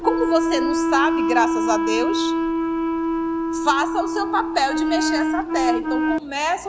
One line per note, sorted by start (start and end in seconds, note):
0.00 4.65 E4
4.65 5.43 D#4
5.46 5.81 E4
5.81 6.18 D#4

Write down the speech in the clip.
Como você não sabe, graças a Deus, faça o seu papel de mexer essa terra. Então começa